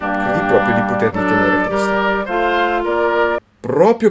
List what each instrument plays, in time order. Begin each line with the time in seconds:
0.00 bassoon G2, clarinet A#3, oboe D4, flute G4
0.57 bassoon G3
1.11 bassoon F#3, clarinet D4, oboe A4, flute D5
1.67 bassoon G3, clarinet G4, oboe A#4
2.25 bassoon A3, clarinet F4, oboe C5, flute F5
2.84 bassoon A#3, oboe A#4, flute D5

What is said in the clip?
credi proprio di potergli tenere testa proprio